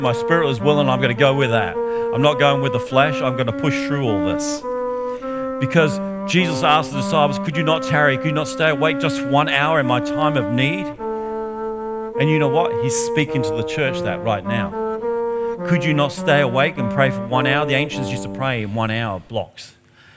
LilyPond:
\new Staff \with { instrumentName = "bassoon" } { \time 4/4 \tempo 4 = 104 ais4 g4 a4 ais4 | b4 c'4 cis'4 d'4 | b4 c'4 g4 c4 | g4 c'2 cis'4~ |
cis'4 d'2 a4~ | a4 ais2 dis4 | f4 g8 a8 ais4 f4 | fis4 g4 d4 g,4 | }